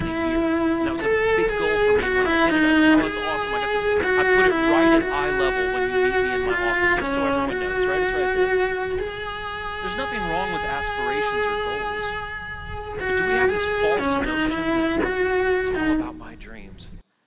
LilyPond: \new Staff \with { instrumentName = "cello" } { \time 4/4 \tempo 4 = 120 e'2 a'4 gis'4 | fis'8 e'8 dis'4 gis'2 | fis'4 e'4 fis'2~ | fis'4 f'4 cis'4 fis'4~ |
fis'2 gis'2~ | gis'1~ | gis'2 fis'4 gis'4 | cis'8 dis'8 e'4 fis'4. dis'8 | }